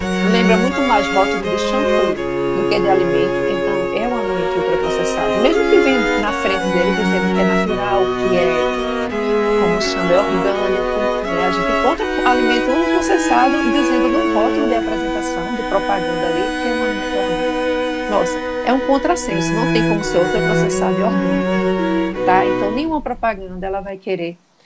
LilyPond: <<
  \new Staff \with { instrumentName = "violin" } { \time 4/4 \tempo 4 = 84 fis''4 f''4 dis''4 cis''4~ | cis''2~ cis''8. dis''4 f''16~ | f''8. fis''4. e''8 dis''4~ dis''16~ | dis''8. e''2 dis''4 e''16~ |
e''8. fis''4 gis''2 fis''16~ | fis''1~ | fis''2. gis''4 | fis''4 cis''2 b'4 | }
  \new Staff \with { instrumentName = "violin" } { \time 4/4 cis''2 c''4 gis'4~ | gis'4.~ gis'16 ais'4. gis'8.~ | gis'8. cis''8 b'8 ais'4 fis'4~ fis'16~ | fis'8. gis'4 fis'2 cis''16~ |
cis''8. b'2 cis''4~ cis''16~ | cis''8. b'2.~ b'16~ | b'1~ | b'2 ais'4 fis'4 | }
  \new Staff \with { instrumentName = "viola" } { \time 4/4 ais'4 gis'4. fis'8 f'4~ | f'4.~ f'16 fis'4. gis'16 fis'16 f'16~ | f'16 dis'8 cis'2 b4~ b16~ | b4.~ b16 cis'4 gis'4~ gis'16~ |
gis'8. fis'4 e'2~ e'16~ | e'4.~ e'16 dis'2~ dis'16~ | dis'2. e'4 | fis'4. cis'8 fis'8 e'8 dis'4 | }
  \new Staff \with { instrumentName = "cello" } { \time 4/4 fis4 cis'4 gis4 cis4~ | cis4.~ cis16 ais4 c'4 cis'16~ | cis'16 b8 ais8 fis4. b,4 b16~ | b16 ais8 gis4 ais4 b4 cis'16~ |
cis'8. dis'4 e'8 dis'8 cis'8 b8 a16~ | a8. b2.~ b16~ | b2. e4 | dis8 e8 fis2 b,4 | }
>>